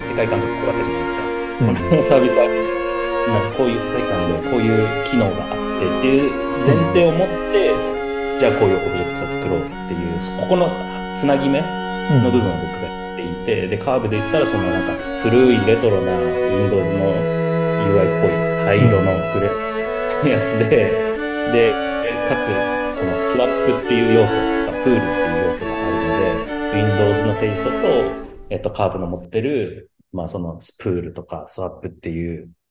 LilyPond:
<<
  \new Staff \with { instrumentName = "violin" } { \time 4/4 \tempo 4 = 68 ais'2 c''4 cis''4 | dis''4 f''4 dis''4 cis''4 | dis''4 f''2 fis''4~ | fis''1 |
gis''4 fis''4 dis''4 e''4~ | e''1 | fis''4 gis''4 e''4 fis''4 | gis''4 a''4 fis''4 e''4 | }
  \new Staff \with { instrumentName = "violin" } { \time 4/4 f'2 c''4. ais'8 | gis'2~ gis'8 fis'8 f'4 | gis'2. ais'4~ | ais'1 |
cis''2 b'2~ | b'2 cis''2 | d''2 cis''8 b'8 a'4 | b'4 cis''4 a'4. g'8 | }
  \new Staff \with { instrumentName = "viola" } { \time 4/4 cis'2 f'2 | dis'4 cis'4 c'4 cis'4 | dis'4 cis'2.~ | cis'1 |
e'4 cis'4 fis'4 gis'4~ | gis'2 a'2~ | a'4 d'4 a'8 gis'8 fis'8 e'8 | d'4 e'4 d'4 cis'4 | }
  \new Staff \with { instrumentName = "cello" } { \time 4/4 ais,4 ais4 a4 ais4 | c'4 cis'4 gis4 ais4 | c'4 cis'4 cis4 fis4~ | fis1 |
cis'4 ais4 b4 e4~ | e2 a8 b8 cis'8 a8 | d'8 cis'8 b4 cis'4 d'8 cis'8 | b4 a4 d'4 a4 | }
>>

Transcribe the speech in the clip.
世界観とかあるわけじゃないですか。うんこのサービスは、なんかこういう世界観で、こういう機能があってっていう前提を持って、じゃあこういうオブジェクトを作ろうっていう、ここのつなぎ目うんの部分を僕がやっていて、で、カーブで言ったら、そのなんか古いレトロな Windows の UI っぽい灰色のグレーのやつで、で、かつ、そのスワップっていう要素とかプールっていう要素があるので、Windows のテイストと、えっと、カーブの持ってる、まあそのプールとかスワップっていう